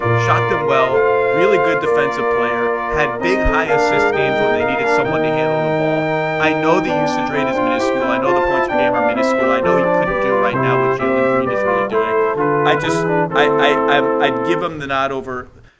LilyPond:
<<
  \new Staff \with { instrumentName = "trumpet" } { \time 4/4 \tempo 4 = 131 d''4. dis''8 f''2 | d''2. dis''4 | f''4 g''4 f''4 g''4~ | g''1~ |
g''2 a''4 g''8 f''8 | e''4 d''2 c''4 | e''4 d''4 c''4 b'4~ | b'4 a'2. | }
  \new Staff \with { instrumentName = "horn" } { \time 4/4 ais'2 c''2 | ais'2.~ ais'8 a'8 | ais'1~ | ais'2. d''4 |
c''2. d''4 | c''2 b'4 g'4 | c''4 b'4 a'2 | gis'4 e'2. | }
  \new Staff \with { instrumentName = "trombone" } { \time 4/4 f'1~ | f'2. dis'4 | d'4 dis'4. d'8 dis'4~ | dis'2. d'4 |
e'8 f'8 g'8 e'8 f'8 e'8 d'4 | e'8 g'8 a'8 d'8 g'8 f'8 e'4 | g'4. f'8 e'4 f'4 | e'8 d'8 c'2. | }
  \new Staff \with { instrumentName = "tuba" } { \time 4/4 ais,4 ais4 a2 | ais2. c'4 | ais8 gis8 g8 gis8 ais4 dis4~ | dis2 dis'4 b4 |
c'8 d'8 e'8 c'8 f'4 b4 | c'4 f4 g4 c4 | c'4 g4 a4 d4 | e4 a2. | }
>>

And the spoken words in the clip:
Shot them well. Really good defensive player. Had big high assist games when they needed someone to handle the ball. I know the usage rate is minuscule. I know the points per game are minuscule. I know he couldn't do right now what Jalen Green is really doing. I just I I I'm, I'd give him the nod over